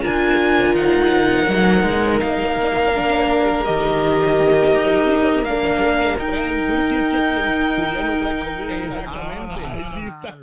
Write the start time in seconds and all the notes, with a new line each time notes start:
0.00 D4 F4 A#4 G#5
0.74 D#4 F#5
1.47 F#3 D#4
1.83 G#3
2.20 A#3 F5
2.94 D4
3.64 D#3 G4 D#5
4.73 D#4
5.43 A#3 D4 F5
6.18 D#4 G5